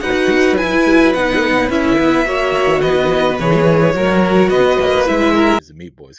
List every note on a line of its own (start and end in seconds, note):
0.00 0.57 D#4
0.00 0.58 F#4
0.00 2.26 B4
0.00 0.56 F#5
0.56 1.14 E4
0.56 1.12 G#5
1.13 1.69 B3
1.13 1.69 D#4
1.13 1.69 F#5
1.69 1.97 C#4
1.69 2.25 E4
1.69 2.81 E5
1.98 2.25 B3
2.25 2.81 A#3
2.25 3.37 F#4
2.25 2.81 C#5
2.81 3.39 B3
2.81 3.93 B4
2.81 3.37 D#5
3.39 3.94 E3
3.39 3.94 G#4
3.39 4.49 C#5
3.94 4.49 F#3
3.94 5.05 F#4
3.94 4.49 A#4
4.49 4.77 B3
4.49 5.33 B4
4.49 5.05 D#5
4.80 5.08 A#3
5.05 5.59 G#3
5.05 5.59 E4
5.05 5.59 E5
5.34 5.59 A#4